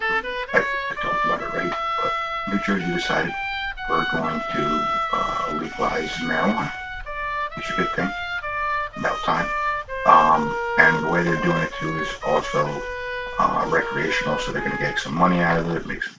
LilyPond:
\new Staff \with { instrumentName = "oboe" } { \time 4/4 \tempo 4 = 128 a'8 b'8 cis''4 d''4 e''4~ | e''2 fis''4 g''4 | fis''4 e''2. | fis''2. d''4 |
e''4 f''4 d''4 dis''4 | d''4 c''4 ais'2 | c''4 cis''4 dis''8 cis''8 b'4~ | b'4 ais'4 b'4 gis'4 | }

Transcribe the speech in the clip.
I, I talked about it, right? But New Jersey decided we're going to uh, legalize marijuana, which is a good thing. About time. Um, and the way they're doing it too is also uh, recreational, so they're going to get some money out of it, make some